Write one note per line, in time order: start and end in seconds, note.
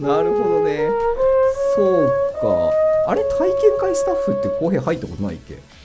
0.01 0.76 G#4
0.76 1.15 A#4
1.16 1.54 C5
1.54 2.32 C#5
2.33 3.11 D#5
3.12 4.66 C#5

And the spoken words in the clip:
なるほどね。そうかあれ体験会スタッフって公平入ったことないっけ？